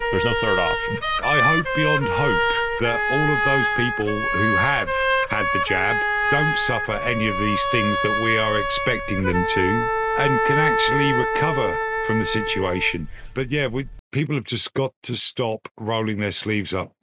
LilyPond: \new Staff \with { instrumentName = "oboe" } { \time 4/4 \tempo 4 = 148 ais'2~ ais'8 dis''8 d''4 | c''4 ais'2 gis'4~ | gis'2 cis''2 | c''4 cis''4 gis'2~ |
gis'4 cis''2.~ | cis''2~ cis''8. b'16 a'4~ | a'1~ | a'1 | }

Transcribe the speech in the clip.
There's no third option. I hope beyond hope that all of those people who have had the jab don't suffer any of these things that we are expecting them to and can actually recover from the situation. But yeah, we, people have just got to stop rolling their sleeves up.